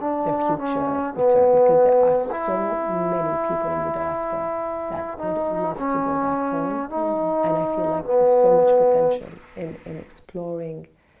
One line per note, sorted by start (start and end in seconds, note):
0.00 0.58 D4
0.58 1.14 C#4
1.14 2.29 B3
2.30 5.18 E4
5.18 5.75 D#4
5.77 6.89 C#4
6.89 8.03 D#4
8.03 9.19 B3